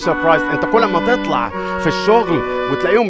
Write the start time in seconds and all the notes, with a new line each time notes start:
0.00 B3 D4 F#4 B4
0.72 G3 B4
1.49 F#3 F#4 A#4 C#5
2.21 B2 B4 D5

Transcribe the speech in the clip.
surprised. انت كل ما تطلع في الشغل وتلاقيهم